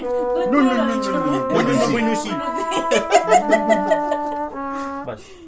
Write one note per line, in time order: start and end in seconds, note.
0.00 0.56 B3
0.58 1.98 C4
1.98 2.26 D4
2.29 3.39 E4
3.39 4.51 D4
4.52 5.08 C#4